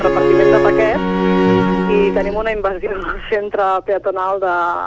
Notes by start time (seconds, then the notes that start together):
0.00 C#3 F4 G#4 C#5
0.92 F#3 C#4 F#4 A#4